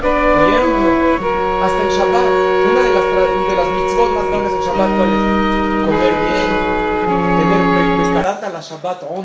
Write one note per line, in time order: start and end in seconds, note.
0.00 1.17 B3
0.00 0.61 D4
0.00 1.20 B4
0.00 0.61 D5
0.61 1.20 E4
0.61 4.72 C#5
1.17 4.70 F#3
1.17 4.73 F#4
1.17 5.87 A#4
4.72 5.89 G3
4.72 7.08 D#4
4.72 5.89 D#5
5.87 6.48 G#3
5.87 8.22 G#4
5.87 7.07 B4
6.48 7.04 F#3
7.04 8.22 F3
7.04 8.24 C#4
7.04 8.24 C#5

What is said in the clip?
¿Oyeron o no? Hasta en Shabbat. Una de las, de las mitzvot más grandes en Shabbat, ¿cuál es? Comer bien, tener bekarata la Shabbat,